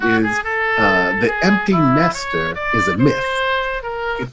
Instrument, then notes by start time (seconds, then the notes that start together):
oboe
0.00 F#4
0.23 G#4
0.44 A4
1.26 G#4
1.71 E4
2.14 C#5
2.54 D5
2.99 C5
3.82 A#4